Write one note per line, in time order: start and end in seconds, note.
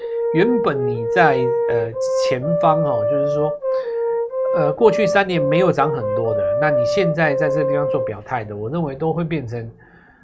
0.00 0.70 A#4
0.70 0.94 G#4
0.94 1.90 A#4
1.92 2.40 C5
2.41 3.61 D5
3.61 3.83 C5
3.83 4.30 A#4
4.30 4.78 C5
4.78 5.26 D5
5.28 5.76 C5
5.77 6.00 A#4
6.00 6.24 C5
6.24 7.20 D5
7.20 8.16 C5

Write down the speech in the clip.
原本你在呃前方哦，就是说呃过去三年没有涨很多的，那你现在在这个地方做表态的，我认为都会变成